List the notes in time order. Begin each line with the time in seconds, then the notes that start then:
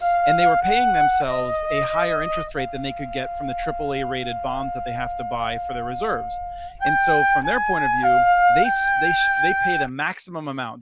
0.00 F5
0.61 F#5
1.25 D#5
2.48 F5
6.79 G5
7.43 G#5
8.02 F5
8.63 G5